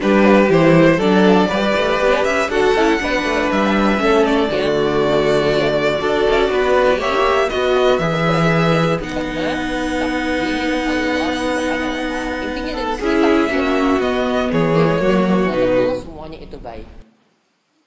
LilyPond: <<
  \new Staff \with { instrumentName = "violin" } { \time 4/4 \tempo 4 = 120 b'4 c''4 d''2~ | d''8 e''8 fis''2 e''4~ | e''8 d''2.~ d''8~ | d''2 e''4 dis''4 |
e''2 fis''2~ | fis''1~ | fis''2 e''2 | dis''4 cis''2 b'4 | }
  \new Staff \with { instrumentName = "violin" } { \time 4/4 g'2 a'4 b'4~ | b'4 a'4 b'2 | a'4 fis'2. | a'4 b'4 cis''4 b'4~ |
b'1~ | b'1~ | b'4. a'8 gis'4 fis'4~ | fis'4 gis'4 fis'2 | }
  \new Staff \with { instrumentName = "viola" } { \time 4/4 d'4 e'4 d'4 g'4~ | g'4 fis'8 e'8 d'2 | cis'4 a2. | fis'2 g'4 fis'4 |
gis'2 dis'2~ | dis'1~ | dis'2 e'4 cis'4 | b4. ais16 gis16 ais4 dis'4 | }
  \new Staff \with { instrumentName = "cello" } { \time 4/4 g4 e4 fis4 g8 a8 | b8 cis'8 d'8 cis'8 b8 a8 g4 | a4 d2. | d'8 cis'8 b4 ais4 b4 |
e2 b2~ | b1~ | b2 cis'4 ais4 | b4 e4 fis4 b,4 | }
>>